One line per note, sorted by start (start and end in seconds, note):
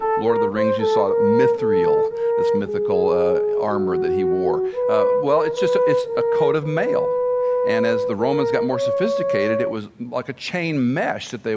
0.00 0.25 A4
0.25 0.51 A#4
0.55 0.79 C5
0.79 1.05 A4
1.05 1.58 A#4
1.58 2.11 A4
2.11 2.63 A#4
2.64 3.67 G#4
3.67 4.72 F#4
4.72 5.25 B4
5.28 5.53 A#4
5.53 6.04 B4
6.04 6.57 A#4
6.61 8.18 B4
8.18 8.69 A#4
8.69 9.74 C#5